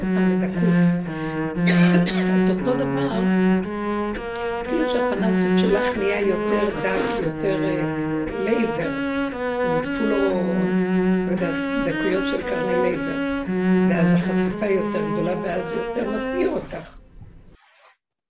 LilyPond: \new Staff \with { instrumentName = "cello" } { \time 4/4 \tempo 4 = 116 fis4 f4 dis4 f4 | fis4 cis4 fis4 gis4 | ais4 b4 fis4 b8 ais8 | gis4 ais4 dis2 |
ais4 cis'4 b4 cis'4 | fis2 cis'4 dis'8 cis'8 | b4 cis'4 fis4 f8 fis8 | gis2 ais4 c'4 | }